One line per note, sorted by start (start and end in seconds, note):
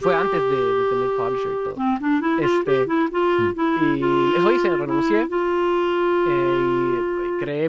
0.01 1.76 G4
1.76 1.98 C4
2.00 2.21 D4
2.21 2.41 E4
2.41 2.63 F4
2.65 2.86 G4
2.86 3.08 E4
3.11 3.54 F4
3.54 3.98 E4
3.98 4.85 F4
4.85 5.28 E4
5.28 7.49 F4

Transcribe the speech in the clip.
fue antes de, de tener publisher y todo. Este, mm. y eso hice, renuncié eh, y creé